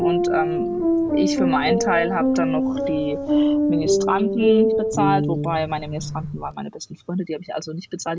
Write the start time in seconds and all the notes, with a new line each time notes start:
0.00 F4
0.80 E4
1.09 D4
1.35 C4
1.65 A#3
2.19 C4
2.74 C#4
3.26 D4
3.84 G3
4.39 A3
4.94 D3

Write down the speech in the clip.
Und ähm, ich für meinen Teil habe dann noch die Ministranten bezahlt, wobei meine Ministranten waren meine besten Freunde, die habe ich also nicht bezahlt,